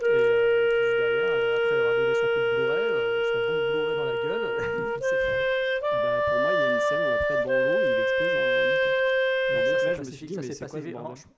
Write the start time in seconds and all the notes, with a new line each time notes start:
0.00 A#4
5.00 C5
5.81 D5
7.46 C5